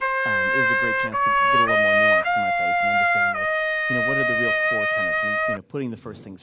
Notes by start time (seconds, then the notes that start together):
0.01 C5
1.12 C#5
1.67 D#5
2.24 F5
3.33 D#5